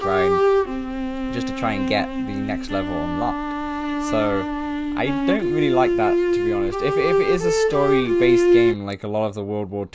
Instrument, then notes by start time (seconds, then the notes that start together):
viola
0.00 G4
0.65 C4
2.68 D4
5.03 C#4
5.40 F4
6.71 G4
7.40 A4
7.72 G4
8.07 F4